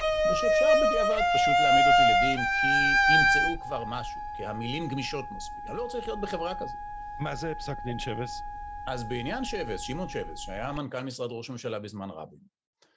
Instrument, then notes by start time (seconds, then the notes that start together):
violin
0.00 D#5
1.16 F5
2.36 G5
3.56 G#5